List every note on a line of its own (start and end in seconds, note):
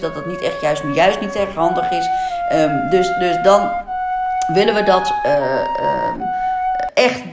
0.00 1.54 C#5
1.56 2.29 F#5
2.29 3.83 F5
3.84 4.61 F#5
4.61 5.38 G#5
5.39 6.16 A#5
6.17 6.89 F#5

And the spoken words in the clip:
Dat dat niet echt juist, juist niet erg handig is. Um, dus, dus dan willen we dat uh, um, echt